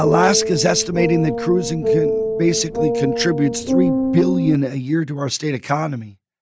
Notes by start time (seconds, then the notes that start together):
0.00 A3
0.94 A#3
1.81 A3
2.74 A#3
3.67 C4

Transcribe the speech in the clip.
Alaska's estimating that cruising can basically contributes three billion a year to our state economy.